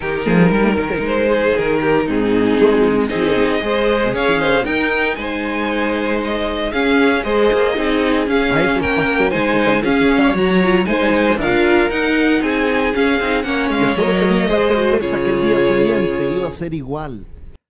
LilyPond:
<<
  \new Staff \with { instrumentName = "violin" } { \time 4/4 \tempo 4 = 116 ais'2 c''4 ais'4 | gis'2 dis''2 | f''4 g''4 gis''2 | dis''4 f''4 dis''2 |
f''4 g''4 gis''4 f''4 | ais''4 gis''4 f''4 fis''4 | gis''4 f''4 fis''8 f''8 dis''4~ | dis''4 cis''2. | }
  \new Staff \with { instrumentName = "violin" } { \time 4/4 g'8 gis'8 ais'4. gis'4 g'8 | dis'2 gis'4 c''4 | cis''8 c''8 ais'4 c''2~ | c''4 gis'4 c''4 gis'4~ |
gis'4 ais'4 c''4 gis'8. cis''16~ | cis''4 c''4 ais'2 | gis'2 cis''2 | c''4 gis'2. | }
  \new Staff \with { instrumentName = "viola" } { \time 4/4 dis'1 | c'2 dis'4 gis'4~ | gis'4 dis'2.~ | dis'4 cis'4 gis'4 dis'4 |
cis'2 dis'4 cis'4 | fis'8 f'8 dis'4 f'4 dis'4~ | dis'4 cis'8 dis'8 cis'4 ais'4 | gis'8 fis'8 f'2. | }
  \new Staff \with { instrumentName = "cello" } { \time 4/4 dis8 f8 g8 dis8 gis4 dis4 | gis,4 gis4 c'4 gis4 | cis'4 dis'4 gis2~ | gis4 cis'4 gis8 ais8 c'4 |
cis'4 ais4 gis4 cis'4 | fis4 gis4 d'4 dis'4 | c'4 cis'8 c'8 ais8 gis8 fis4 | gis4 cis2. | }
>>